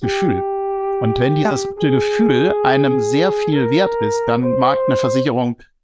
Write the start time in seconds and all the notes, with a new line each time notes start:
0.02 G4
1.76 G#4
3.53 A#4
4.42 C5